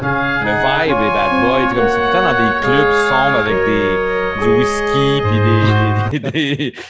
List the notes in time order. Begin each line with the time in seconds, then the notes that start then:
0.00 C#3 C#4 G#4 F5
0.43 D#4 F#5
0.87 C#4 F4 C#5 G#5
1.29 C4
1.75 A#3 F#4 F#5
2.60 G#3 G#4 F5
3.46 F#3 A#4 D#5
4.38 G#3 G#4
5.22 G#2 C5
5.66 F#4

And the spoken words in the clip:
le vibe est bad boy. comme C'est tout le temps dans des clubs sombres avec des, du whisky. Puis des. des, des- des-